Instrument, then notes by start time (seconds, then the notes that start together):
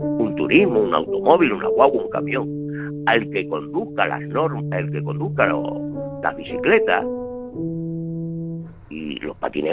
tuba
0.00 D4
0.54 B3
1.06 G3
1.61 A3
2.14 D3
5.38 D4
5.94 C#4
6.49 B3
6.73 A3
6.99 B3
7.54 E3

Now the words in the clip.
un turismo, un automóvil, una guagua, un camión, al que conduzca las normas, el que conduzca las bicicletas y los patines